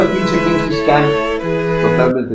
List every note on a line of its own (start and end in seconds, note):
0.00 0.71 G#3
0.00 1.75 E4
0.00 0.69 B4
0.00 0.70 E5
0.69 1.41 A3
0.69 1.40 A4
0.69 1.38 C#5
1.38 2.11 E3
1.38 2.11 G#4
1.38 2.09 B4
1.78 2.11 B3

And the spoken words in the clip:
al pinche Genghis Khan. Totalmente